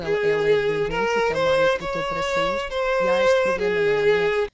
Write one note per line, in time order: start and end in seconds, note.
0.04 0.90 G#4
0.90 1.33 A#4
1.33 1.78 C5
1.80 2.69 C#5
2.69 3.58 C5
3.58 4.48 G#4